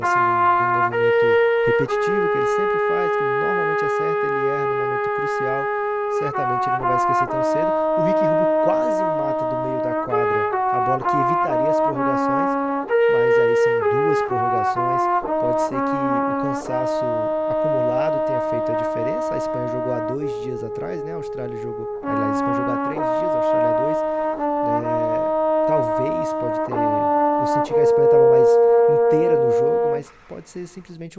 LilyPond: \new Staff \with { instrumentName = "trombone" } { \time 4/4 \tempo 4 = 64 f'4 ais'4 gis'2~ | gis'2~ gis'8. fis'8 f'8 dis'16~ | dis'2~ dis'8. gis'8 fis'8 f'16~ | f'16 dis'8 cis'4 ais'4 gis'8 fis'8 f'16~ |
f'16 dis'8 cis'4 dis'2~ dis'16~ | dis'4. gis'2 cis'8~ | cis'8 dis'4. d'8 dis'4.~ | dis'8 d'4 ais2~ ais8 | }